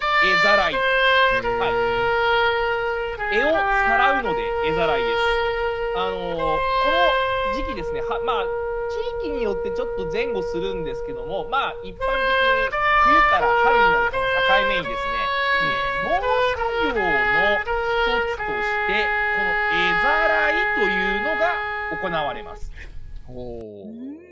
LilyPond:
\new Staff \with { instrumentName = "oboe" } { \time 4/4 \tempo 4 = 85 d''4 c''4 ais'2~ | ais'8 gis'8 g'4 ais'2~ | ais'4 c''2 ais'4~ | ais'1~ |
ais'4 c''4 d''4 ais'4 | c''4 cis''2 b'8 ais'8 | gis'4 ais'4 gis'2~ | gis'1 | }